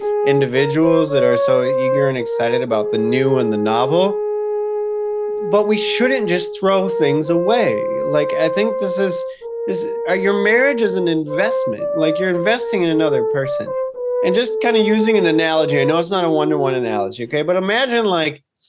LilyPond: \new Staff \with { instrumentName = "horn" } { \time 4/4 \tempo 4 = 112 gis'4 ais'8 c''8 cis''4 c''4 | ais'4 gis'2.~ | gis'1~ | gis'8 ais'4 c''2~ c''8~ |
c''4. ais'2~ ais'8~ | ais'4 c''4 d''4 c''8 ais'8 | a'4 d''8 c''8 b'4 a'4~ | a'4 b'4 fis'2 | }